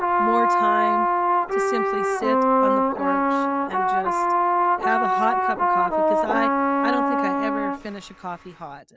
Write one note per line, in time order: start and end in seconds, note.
0.00 1.48 F4
1.48 2.22 G4
2.22 2.96 C4
2.96 3.70 C#4
3.72 4.04 F#4
4.04 4.78 F4
4.81 5.56 F#4
5.58 5.90 F4
5.90 6.27 D#4
6.31 7.79 C#4